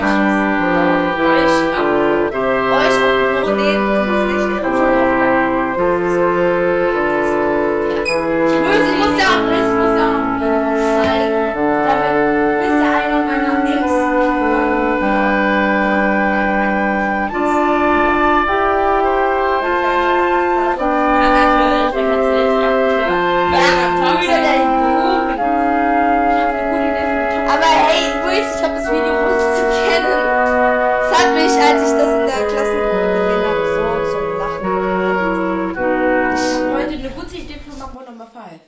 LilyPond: <<
  \new Staff \with { instrumentName = "flute" } { \time 4/4 \tempo 4 = 52 b'2 e''4 d''4 | c''2 b'2 | a'4 e''4 fis''2~ | fis''4 g''2 a''4 |
g''4 a''4 g''4 e''4 | a''4 g''4 f''4 e''4~ | e''2 dis''4 fis''8 e''8 | dis''4 cis''2 b'4 | }
  \new Staff \with { instrumentName = "oboe" } { \time 4/4 g'2 c''4 b'4 | g'4 a'2 gis'4 | e'4 a'2. | b'2. d''4~ |
d''8 c''4. d''4 c''4~ | c''4. ais'8 gis'2~ | gis'4 fis'2. | b'2 ais'4 fis'4 | }
  \new Staff \with { instrumentName = "clarinet" } { \time 4/4 d'4 e'8 f'8 g'4. f'8 | e'4 f'2 e'8 d'8 | cis'2 d'2~ | d'2. f'4 |
g'4 f'4 d'4 g'4 | f'4 e'4 dis'4 cis'4~ | cis'2 b4 cis'4 | gis'2 fis'8 e'8 dis'4 | }
  \new Staff \with { instrumentName = "bassoon" } { \time 4/4 g8 f8 e8 d8 c4 g4 | c4 f4 d4 e4 | a,4 a4 d4 d'8 cis'8 | b8 a8 g2 d'4 |
e'4 f'4 b4 c'4 | f4 c'4 cis'2~ | cis'4 ais4 b4 ais4 | gis8 fis8 e4 fis4 b,4 | }
>>